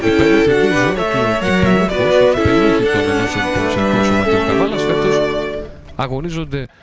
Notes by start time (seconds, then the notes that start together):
0.00 C#4 E4 A4 G5
0.45 D4 F#4 F#5
0.70 G4 B4
0.95 A3 A4 C#5 E5
1.40 F#3 A#4 F#5
1.65 E5
1.88 B3 F#4 B4 D5
2.33 C#4 E4 A4 E5
2.83 D4 F#5
3.04 C#4
3.29 B3 B4
3.56 A3
3.75 G3 E5
4.23 A3 C#4 A4
4.49 G4
4.67 D3 A3 F#4 D5